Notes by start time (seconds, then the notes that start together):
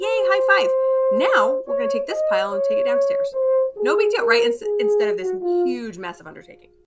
0.00 C5
1.66 C#5
2.08 D#5
2.48 C#5
3.32 C5
3.76 G#4
4.18 A#4
4.61 G#4
5.21 F#4
5.40 F4